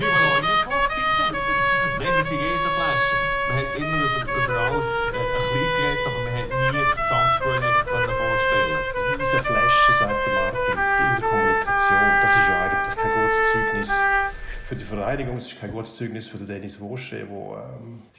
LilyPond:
\new Staff \with { instrumentName = "oboe" } { \time 4/4 \tempo 4 = 134 cis''4 dis''8 cis''8 dis''4 cis''4~ | cis''8 c''8 cis''2.~ | cis''8 dis''4 cis''8 b'8 ais'4 b'8~ | b'2~ b'8 c''8 d''8 e''8~ |
e''8 c''8 d''8 b'8 c''2 | b'8 c''8 d''4. c''4 b'8 | g'4 a'4 g'2~ | g'4 a'2 g'4 | }